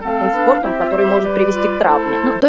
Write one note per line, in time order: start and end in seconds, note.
0.00 0.31 A3
0.00 0.33 C4
0.00 0.60 A4
0.00 0.63 F5
0.31 0.61 B3
0.31 0.62 D4
0.61 1.21 C4
0.61 0.77 E4
0.61 0.90 G4
0.61 1.23 E5
0.78 0.93 F4
0.90 1.51 G4
0.90 1.20 C5
1.21 1.80 G3
1.21 1.82 B4
1.21 1.83 D5
1.51 1.81 F4
1.80 2.41 A3
1.80 2.41 E4
1.80 2.41 A4
1.80 2.41 C5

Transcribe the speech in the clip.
таким спортом, который может привести к травме? Ну, то